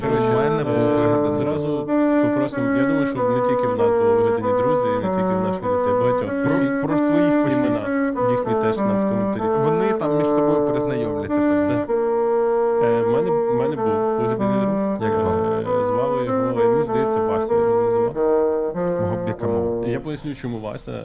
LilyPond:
\new Staff \with { instrumentName = "bassoon" } { \time 4/4 \tempo 4 = 96 a4 d2 d'4 | cis'4 b4 ais4 b4 | fis4 b4 cis'4 d'4~ | d'8 cis'8 b8 a8 g4 a4 |
d2 d'4 ais4~ | ais2 a4 g4 | a4 b4 c'8 ais8 a4 | ais4 dis4 f4 ais,4 | }